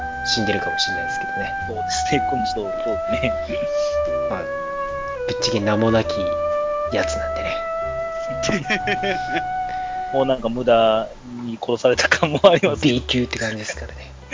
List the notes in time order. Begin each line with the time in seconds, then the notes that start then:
0.00 G5
1.72 F#5
2.61 E5
3.48 D5
4.31 C#5
5.16 B4
5.59 C#5
6.03 D5
6.89 E5
8.61 F#5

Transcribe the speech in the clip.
死んでるかもしれないですけどね。そうですね、この人、そうですね。まあぶっちゃけ名もなきやつなんでね。もうなんか無駄 に殺された感もありますけ B 級って感じですからね。